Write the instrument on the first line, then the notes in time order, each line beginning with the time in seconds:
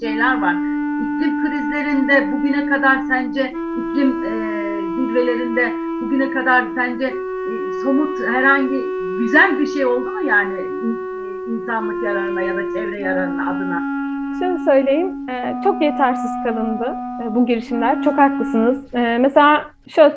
clarinet
0.00 D4
3.50 E4
7.07 F#4
11.78 F4
12.97 C#4
15.32 B3
17.66 C#4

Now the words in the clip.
şeyler var. İklim krizlerinde bugüne kadar sence iklim e, zirvelerinde bugüne kadar sence e, somut herhangi güzel bir şey oldu mu yani e, insanlık yararına ya da çevre yararına adına? Şöyle söyleyeyim, e, çok yetersiz kalındı bu girişimler. Çok haklısınız. Mesela şöyle